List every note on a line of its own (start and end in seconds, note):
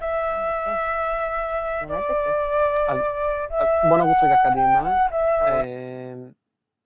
0.00 1.87 E5
1.88 3.49 D5
3.49 4.01 E5
4.01 4.54 F#5
4.55 4.82 G5
4.82 5.09 F#5
5.10 5.64 E5